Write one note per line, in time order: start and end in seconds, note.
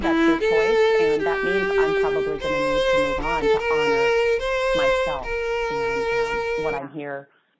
0.02 0.39 E4
0.39 1.19 A4
1.19 2.39 G4
2.40 3.20 C5
3.21 3.41 A#4
3.41 3.59 A4
3.59 4.39 A#4
4.39 5.19 C5
5.23 6.78 A#4